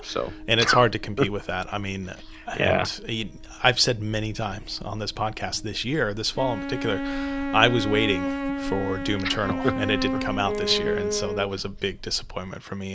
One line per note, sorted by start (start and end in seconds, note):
0.00 6.35 D#4
6.35 9.40 C#4
9.41 10.42 C4
10.44 11.45 G#3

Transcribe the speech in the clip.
So and it's hard to compete with that. I mean, yeah. And I've said many times on this podcast this year, this fall in particular, I was waiting for Doom Eternal and it didn't come out this year. And so that was a big disappointment for me.